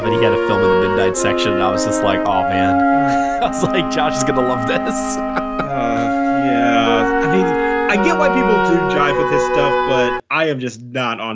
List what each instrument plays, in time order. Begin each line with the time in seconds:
0.00 bassoon A#3, clarinet F4, oboe A#4, flute C#5
0.59 clarinet F#4
1.12 bassoon C4, clarinet F4, oboe G#4, flute D#5
1.71 clarinet D#4
2.28 clarinet C#4, bassoon C#4, flute F5
3.41 bassoon G#3, clarinet C4, flute D#5
5.68 clarinet C#4, bassoon C#4, flute F5
6.80 bassoon A#3, oboe F#4, flute F#5
7.40 oboe G#4
7.92 bassoon F#3, clarinet F#4, oboe A#4
9.04 bassoon B3, oboe B4, flute G#5